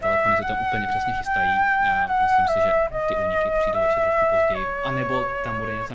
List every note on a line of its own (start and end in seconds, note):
0.01 0.41 E5
0.41 1.24 F#5
1.24 2.07 G5
2.07 2.47 F#5
2.47 2.89 E5
2.90 3.73 D#5
3.73 4.54 E5
4.54 5.89 C#5